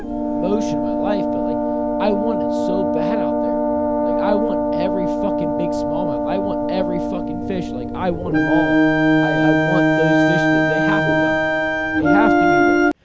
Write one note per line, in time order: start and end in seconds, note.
0.00 8.28 A#3
0.00 8.32 D4
0.00 12.92 A#4
0.00 8.32 F5
8.28 11.05 D#3
8.28 12.01 D#4
8.28 12.02 G5
11.08 12.00 D#4
12.02 12.92 D4
12.02 12.92 F4
12.02 12.92 F5